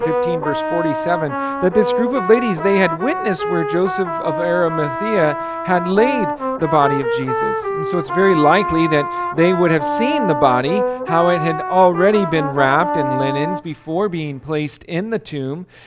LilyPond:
\new Staff \with { instrumentName = "trombone" } { \time 4/4 \tempo 4 = 141 b4 dis'2 cis'4 | b4 fis'4 e'4 fis'4 | gis'4 fis'8 e'8 dis'4 e'4~ | e'2 d'4 c'8 e'8 |
a'8 ais'8 a'4 g'4 f'4~ | f'2 e'4 d'4~ | d'4 b4 fis'2 | g'8 e'8 cis'8 d'16 e'16 d'2 | }